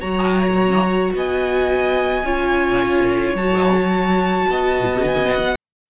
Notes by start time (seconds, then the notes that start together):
0.00 F#3 F#4 C#5 A#5
1.14 B3 D#5 G#5
2.23 C#4 F4 C#5
3.34 F#3 F#4 A5
4.49 B3 D#5
5.06 G#5
5.30 F#5